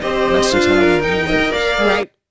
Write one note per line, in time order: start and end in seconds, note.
0.00 0.51 C4
0.00 0.51 G4
0.00 0.77 C5
0.00 0.50 D#5
0.50 0.99 D4
0.50 1.02 F4
0.50 1.01 F5
0.79 1.26 A#4
0.99 1.49 D#4
0.99 1.27 D#4
0.99 1.52 G5
1.26 1.78 A#4
1.26 1.51 D#5
1.51 2.03 A#3
1.51 2.01 D5
1.51 2.03 F5
1.78 2.03 G#4